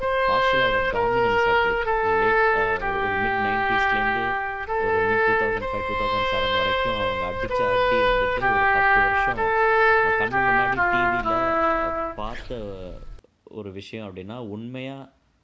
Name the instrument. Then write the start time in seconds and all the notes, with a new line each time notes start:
oboe
0.00 C5
0.94 A#4
1.85 A4
2.80 G4
4.67 A4
5.60 C5
7.49 B4
8.40 G4
9.36 A4
10.30 G4
10.76 F4
11.23 E4